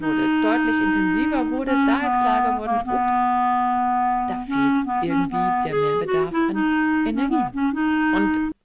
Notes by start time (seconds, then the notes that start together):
0.00 D#4
1.63 C#4
2.00 B3
2.64 A#3
2.85 B3
4.47 C#4
4.84 B3
5.06 C#4
5.29 B3
5.69 G#4
6.04 F#4
6.31 E4
6.51 D#4
7.12 C#4
7.28 B3
7.53 C#4
7.72 D#4